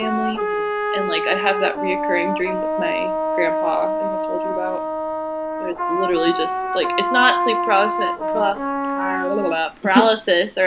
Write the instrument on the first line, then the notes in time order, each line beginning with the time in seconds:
trombone
0.00 F#4
0.36 G#4
1.74 D4
2.44 D#4
5.78 F4
6.13 F#4
6.82 F4
8.19 D#4
8.54 C#4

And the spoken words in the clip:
family. And like, I have that reoccurring dream with my grandpa. I think I've told you about. Where it's literally just like it's not sleep paralysis, paralysis, or